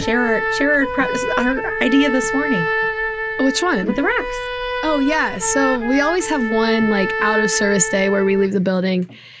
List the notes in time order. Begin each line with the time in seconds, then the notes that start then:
0.00 A4
0.80 B4
1.55 A4
3.87 B4
5.40 A4
5.80 G#4
6.19 A4